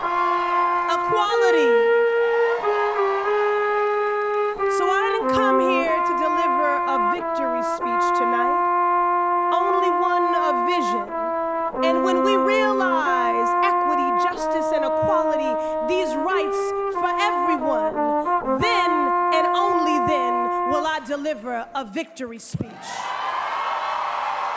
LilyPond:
\new Staff \with { instrumentName = "trombone" } { \time 4/4 \tempo 4 = 92 f'2 ais'2 | gis'8 g'8 gis'2 g'4 | c'4 f'2 e'4 | f'1~ |
f'4 e'4 c'2 | f'2 dis'2~ | dis'4 g'4 f'4 dis'8 d'8 | f'16 c'16 f'2.~ f'8 | }